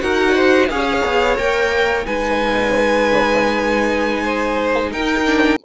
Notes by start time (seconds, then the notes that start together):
0.00 D#4 F#4 A#4 F#5
0.35 C5
0.69 C#4 G#4 C#5 F5
1.04 B3
1.36 A#3 A#4 G5
2.04 G#3 D#4 B4 G#5
4.22 C5
4.92 D#4 A#4 G5
5.26 D4